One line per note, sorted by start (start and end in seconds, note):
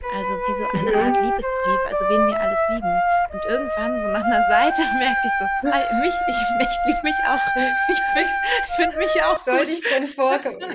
0.02 0.92 B4
0.92 1.38 G4
1.42 1.89 C5
1.90 2.31 D5
2.31 2.78 E5
2.81 3.28 F5
3.29 4.22 D#5
4.22 4.69 F5
4.69 5.62 G5
5.64 7.03 F5
7.03 8.67 G5
8.68 8.91 F5
8.93 9.37 D#5